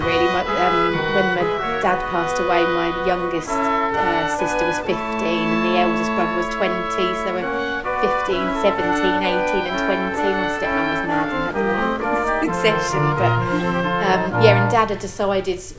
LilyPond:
<<
  \new Staff \with { instrumentName = "oboe" } { \time 4/4 \tempo 4 = 130 dis''4 e''4 fis''4 e''4 | dis''2.~ dis''8 e''8~ | e''8 fis''4 gis''4 a''4.~ | a''2 e''2 |
fis''4 d''4 e''4 fis''4 | g''2 fis''4 g''4 | f''4 dis''4 d''4 c''4 | d''8 dis''8 c''2 ais'4 | }
  \new Staff \with { instrumentName = "oboe" } { \time 4/4 b'2.~ b'8 cis''8 | b'2.~ b'8 a'8~ | a'4. b'4 cis''4.~ | cis''1~ |
cis''4 b'4. a'4. | b'4 a'2.~ | a'4 g'4 f'8 g'8 a'4 | ais'4. a'16 g'16 a'4 f'4 | }
  \new Staff \with { instrumentName = "trombone" } { \time 4/4 fis'4 gis'4 fis'4 gis'8 fis'8~ | fis'2.~ fis'8 e'8~ | e'8 d'2 e'4.~ | e'1 |
cis'4 fis'4 e'4 d'4~ | d'4 e'4 d'4 e'4 | d'8 c'8 ais8 c'8 d'8 dis'8 f'4~ | f'4. c'8 f'8 dis'8 d'4 | }
  \new Staff \with { instrumentName = "double bass" } { \time 4/4 b4 gis4 dis4 gis8 ais8 | b2.~ b8 cis'8~ | cis'8 d'4 b4 a4.~ | a1 |
ais4 b4 cis'4 d'4 | b4 cis'4 d'4 cis'4 | d'4 g8 a8 ais4 f8 dis8 | d8 ais,8 f2 ais,4 | }
>>